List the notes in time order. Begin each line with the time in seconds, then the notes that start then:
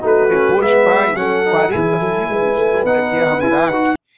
0.00 A3 D#4 F#4
0.06 B4
0.29 C#4
0.57 G#3 B3 B4 E5
1.14 F#3 C#4 A4 F#5
1.45 D#4
1.71 E3 E4 G#4 G#5
1.99 F#3 A4
2.28 G#3 B4
2.56 A3
2.83 B3 D#4 F#5
3.40 E4 G#5
3.68 D#4 F#4 F#5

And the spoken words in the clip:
e depois faz 40 filmes sobre a guerra no Iraque.